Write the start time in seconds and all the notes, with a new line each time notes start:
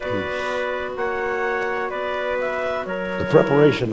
0.00 B3 F#4 B4 D5
0.95 A#3 C#5 F#5
1.89 B3 B4 D5
2.40 E5
2.85 F#3 A#4 C#5
3.32 E4